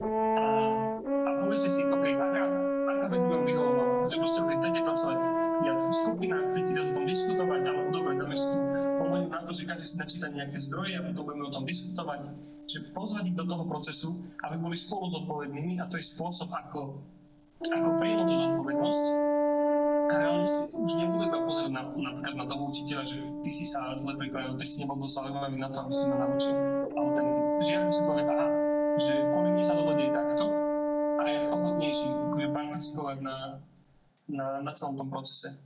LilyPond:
\new Staff \with { instrumentName = "horn" } { \time 4/4 \tempo 4 = 58 a4 cis'2 b4 | e'2 fis'2 | cis'4 d'2.~ | d'1~ |
d'4 e'4 d'2 | e'4 d'2.~ | d'4 cis'4 d'2~ | d'1 | }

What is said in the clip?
A a povedzte si, OK, aká, aká vec by vám vyhovovala, že proste, OK, chcete pracovať viac v skupinách, chcete viac o tom diskutovať, alebo dobre, dáme si tu pohodím na to, že každý si načíta nejaké zdroje a potom budeme o tom diskutovať, že pozvať ich do toho procesu, aby boli spolu zodpovednými a to je spôsob, ako, ako príjmu tú zodpovednosť a reálne si už nebudú iba pozerať na, napríklad na toho učiteľa, že ty si sa zle pripravil, ty si nebol dosť zaujímavý na to, aby si ma naučil. Ale ten žiak si povie, aha, že kvôli mne sa toto deje takto, a je ochotnejší akože participovať na, na, na celom tom procese.